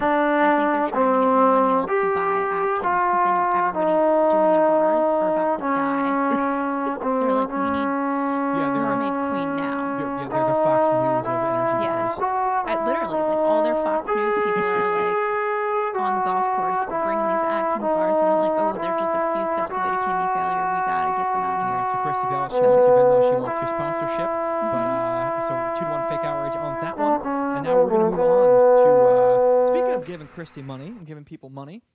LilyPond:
\new Staff \with { instrumentName = "trombone" } { \time 4/4 \tempo 4 = 64 d'4 c'4 g'4 f'4 | dis'2 cis'4. c'8 | cis'2. dis'4 | e'4 fis'8 e'8 dis'4 gis'4~ |
gis'4 fis'4 e'4 dis'4 | e'4 fis'2. | b4 e'2.~ | e'8. d'16 cis'8 b16 a16 b2 | }